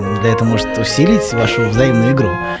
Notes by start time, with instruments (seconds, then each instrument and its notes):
0.00 tuba A#3, trombone G4, horn A#4, trumpet C#5
0.25 trombone F4
0.43 tuba C4, trombone D#4, horn G#4, trumpet D#5
0.69 horn A#4
0.87 tuba G#3, trombone G#4, horn C5
1.29 tuba A#3, trombone C#4, horn F4, trumpet F5
1.50 trombone A#4
1.73 tuba E3, trombone G4, horn C5, trumpet G5
2.16 tuba F3, trombone F4, trumpet G#5
2.40 horn D5